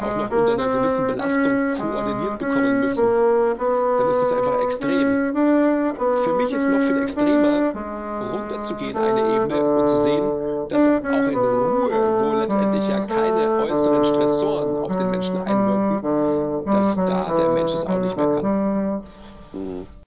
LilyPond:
\new Staff \with { instrumentName = "bassoon" } { \time 4/4 \tempo 4 = 101 gis8 ais8 c'4 cis'4 gis4 | cis'4 ais4 b2 | cis'4 d'4 b4 cis'4 | d'4 gis2 a4 |
d2 d'8 cis'8 b4 | a4 g4 a4 d4~ | d4 fis4 g4 d4 | g8 fis8 e4 fis8 d8 g4 | }